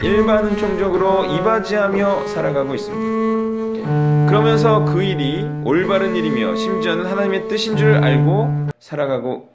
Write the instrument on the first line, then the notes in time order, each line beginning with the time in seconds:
double bass
0.01 A3
0.47 G#3
0.97 F#3
1.96 G#3
2.92 A3
3.84 D3
5.82 A3
7.73 D3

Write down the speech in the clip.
일반은 총적으로 이바지하며 살아가고 있습니다. 그러면서 그 일이 올바른 일이며 심지어는 하나님의 뜻인 줄 알고 살아가고